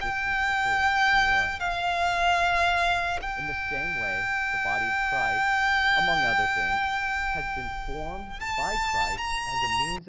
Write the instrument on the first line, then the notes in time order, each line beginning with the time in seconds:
violin
0.00 G5
1.59 F5
3.21 G5
8.40 A5
9.17 A#5